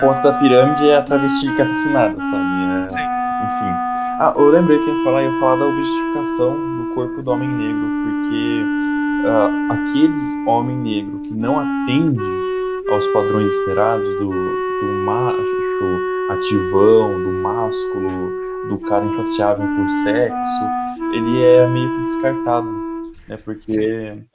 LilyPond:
\new Staff \with { instrumentName = "clarinet" } { \time 4/4 \tempo 4 = 83 b4. cis'8 dis'4 cis'4 | b2 e'2~ | e'2 d'2~ | d'2.~ d'8. cis'16~ |
cis'8. fis'4 g'2 fis'16~ | fis'1~ | fis'2 e'4 d'4 | b4 e'2. | }